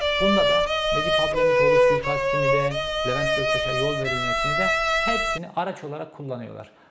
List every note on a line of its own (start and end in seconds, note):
0.00 0.66 D5
0.66 1.33 D#5
1.33 2.00 B4
2.03 2.70 C#5
2.70 4.04 D#5
4.04 5.38 E5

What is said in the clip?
Bunda da Necip Ablemitoğlu suikastini de Levent Göktaş'a yol verilmesini de hepsini araç olarak kullanıyorlar.